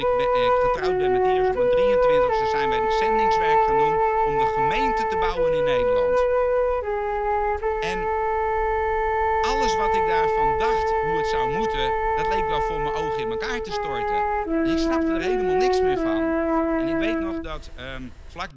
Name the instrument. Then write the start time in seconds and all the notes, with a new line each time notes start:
flute
0.00 B4
0.77 F#4
1.55 B4
2.29 A4
5.35 B4
6.81 G#4
7.61 A4
13.68 G#4
14.45 E4
15.20 F#4
15.96 E4